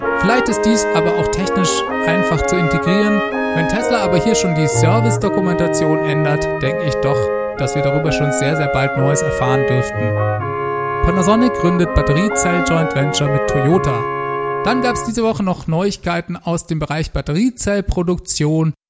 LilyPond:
<<
  \new Staff \with { instrumentName = "trumpet" } { \time 4/4 \tempo 4 = 127 ais'4 c''2 cis''4 | dis''4 f''4 dis''4 gis''4 | fis''8 f''2~ f''8 dis''4~ | dis''1 |
f''4 fis''4 f''4 dis''4~ | dis''2 cis''2~ | cis''4 dis''4 f''4 fis''8 f''8 | dis''4 cis''2. | }
  \new Staff \with { instrumentName = "horn" } { \time 4/4 f'8 g'8 gis'2 f'8 g'8 | gis'1 | c''4 ais'4. gis'8 g'4~ | g'2 c''2 |
cis''4 dis''4 cis''2~ | cis''4 c''4 gis'2~ | gis'2. cis''8 ais'8 | c''4 gis'2. | }
  \new Staff \with { instrumentName = "trombone" } { \time 4/4 cis'4 dis'2 cis'4 | dis'4 cis'2 dis'4~ | dis'2 d'4 dis'4~ | dis'2 gis'2~ |
gis'2. ais'4 | gis'4. fis'8 f'2~ | f'4 c'4 cis'2 | gis'8 fis'8 f'2. | }
  \new Staff \with { instrumentName = "tuba" } { \time 4/4 ais4 gis2 ais4 | c'4 cis'2 c'4 | ais8 gis8 ais4 ais,4 dis4~ | dis2 gis2 |
cis'4 c'4 cis'4 fis4 | gis4 gis,4 cis2 | cis'4 gis4 cis'8 c'8 ais8 fis8 | gis4 cis2. | }
>>